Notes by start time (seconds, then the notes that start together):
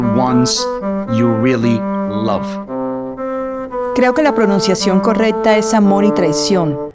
0.01 G3
0.26 A3
0.55 B3
0.80 G3
1.06 C4
1.61 G3
2.65 C3
3.16 C4
3.69 B3
4.25 A3
4.79 G3
5.27 A3
5.82 D3